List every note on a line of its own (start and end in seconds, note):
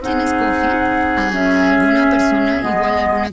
0.00 1.30 C4
0.00 1.32 D#4
0.00 3.27 G#4
0.00 1.32 F#5
1.32 2.62 C#4
1.32 2.62 E5
2.62 3.27 G#3
2.62 3.27 B3
2.62 3.27 D#5